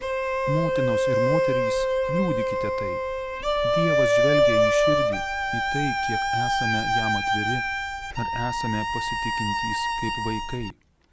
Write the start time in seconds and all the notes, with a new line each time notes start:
0.01 C5
3.42 D5
5.12 G5
8.15 A#5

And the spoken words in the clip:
Motinos ir moterys, liūdikite tai. Dievas žvelgia į širdį, į tai, kiek esame jam atviri, ar esame pasitikintys kaip vaikai.